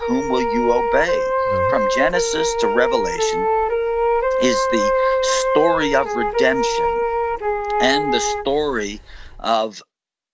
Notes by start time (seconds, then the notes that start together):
0.00 A#4
1.06 C5
2.13 A#4
3.17 A4
3.69 A#4
4.22 C5
5.79 A#4
6.05 G#4
6.33 A#4
7.40 G#4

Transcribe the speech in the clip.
Whom will you obey? Yeah. From Genesis to Revelation is the story of redemption and the story of